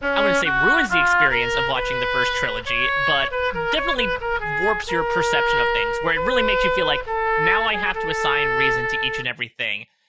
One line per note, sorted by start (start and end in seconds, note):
0.01 0.44 C#4
0.44 0.88 F#4
0.89 1.30 F4
1.30 1.74 A#4
1.74 2.62 B4
2.65 3.31 C#5
3.31 3.53 B4
3.54 3.76 A#4
3.76 3.96 C#5
3.96 4.19 B4
4.20 4.40 A#4
4.40 4.84 G#4
4.87 6.15 A#4
6.15 7.03 B4
7.06 7.71 A4
7.71 7.94 G#4
7.94 9.25 A4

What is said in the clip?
I wouldn't say ruins the experience of watching the first trilogy, but definitely warps your perception of things, where it really makes you feel like now I have to assign reason to each and everything.